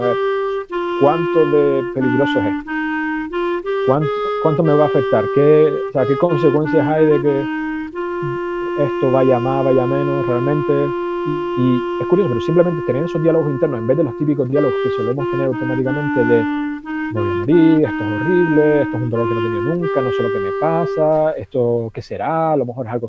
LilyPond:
\new Staff \with { instrumentName = "clarinet" } { \time 4/4 \tempo 4 = 91 g'4 f'2 d'4 | dis'4 f'8 g'8 gis'4 g'4~ | g'4 gis'8 f'8 d'8 dis'16 f'16 dis'4 | f'1~ |
f'1~ | f'2 g'4 f'8 dis'8 | d'4. dis'8 f'8 d'8 dis'4~ | dis'4 f'4 g'2 | }